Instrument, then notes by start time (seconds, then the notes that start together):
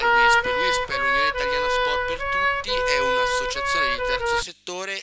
oboe
0.00 A#4
0.42 B4
0.90 C#5
1.34 B4
2.18 C#5
2.67 B4
3.54 C#5
3.97 B4
4.19 A#4